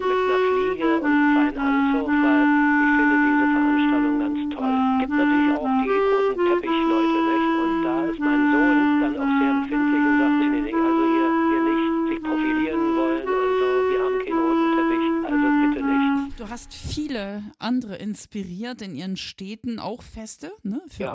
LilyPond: \new Staff \with { instrumentName = "clarinet" } { \time 4/4 \tempo 4 = 118 fis'4. e'8 d'4 cis'4 | d'1~ | d'4 c'4 d'4 c'8 g'8~ | g'8 f'8 e'2. |
d'2 cis'4 d'4~ | d'4 e'2. | dis'4 e'4 fis'2 | e'2 d'4 cis'4 | }